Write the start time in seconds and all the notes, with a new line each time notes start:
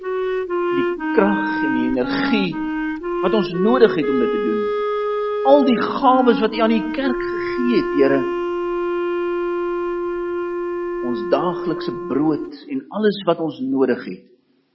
0.00 F#4
0.46 F4
0.96 D#4
1.98 C#4
2.48 D#4
3.00 F4
3.50 F#4
3.98 G#4
5.97 C#4
6.49 D#4
7.00 F4